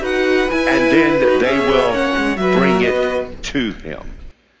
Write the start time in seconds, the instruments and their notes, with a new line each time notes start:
0.00 cello D#4, viola F#4, violin B4 F#5
0.50 viola E4, cello E4, violin G#5
0.96 violin B4
1.19 cello D#4, viola F#4
1.44 cello C#4, viola G#4, violin C#5 E5
1.69 cello B3
1.88 cello A#3, viola C#4, violin F#5
2.17 cello G#3
2.36 cello F#3, viola F#4, violin B4 E5
2.60 violin A#4
2.81 cello B3, violin B4 D#5